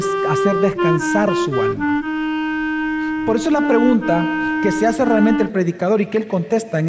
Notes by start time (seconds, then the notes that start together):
0.00 G4
0.75 F4
0.98 D#4
1.24 F4
1.49 G4
1.76 D4
2.01 D#4
3.51 D4
3.98 D#4
4.99 D4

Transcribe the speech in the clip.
hacer descansar su alma. Por eso la pregunta que se hace realmente el predicador y que él contesta en,